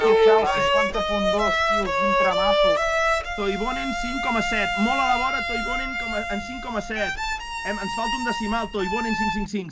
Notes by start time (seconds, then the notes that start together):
0.00 A4
0.46 C#5
0.94 D#5
1.38 E5
1.85 C#5
2.31 D5
2.76 E5
3.24 F5
6.95 G5
7.16 A5
7.39 A#5
8.78 A5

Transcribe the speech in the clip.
Hòstia, xau, online. 50.2, tio, quin tramasso. Toivonen 5,7. Molt a la vora, a- en 5,7. Em, ens falta un decimal, Toivonen 555.